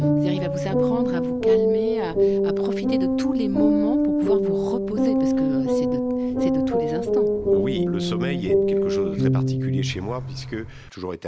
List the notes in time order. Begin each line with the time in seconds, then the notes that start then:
0.00 D4
0.34 C#4
0.72 B3
1.40 A3
2.14 G3
2.83 C4
3.55 D4
4.24 G3
4.96 C4
5.64 B3
6.36 C4
6.70 A#3
7.05 G#3
7.45 G3
7.74 F3
8.47 G3
9.17 C3